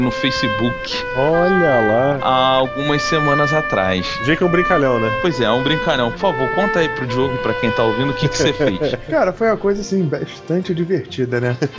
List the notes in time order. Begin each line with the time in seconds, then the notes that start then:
0.00 C5
0.89 B4
1.31 G4
2.18 C5
2.64 D5
3.96 C#5
4.42 D5
4.83 C5
5.29 B4
6.19 A4
7.07 B4